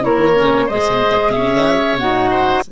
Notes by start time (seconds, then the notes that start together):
0.00 A#3 E4 A#4 C#5
0.34 C#4
0.66 G#3 G#4 C5 D#5
1.31 C#4 C#5 E5
1.98 D#4 F#4 F#5
2.30 C5